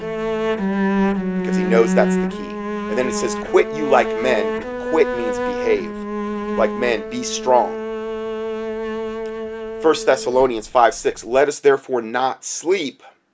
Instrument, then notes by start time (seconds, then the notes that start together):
cello
0.00 A3
0.58 G3
1.15 F#3
2.30 G#3
3.46 A3
4.62 B3
5.78 G#3
6.93 A3